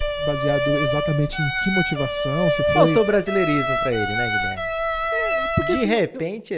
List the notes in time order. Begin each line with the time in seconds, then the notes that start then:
0.00 D5
1.32 F#5
1.95 D5
3.26 E5
3.92 F#5
4.56 E5